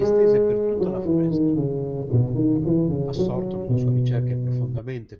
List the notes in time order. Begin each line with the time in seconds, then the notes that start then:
0.00 G#3
0.79 F#3
1.05 E3
1.30 D#3
1.55 C#3
2.12 B2
2.34 D#3
2.65 E3
2.88 C#3
3.17 F#3
3.68 B2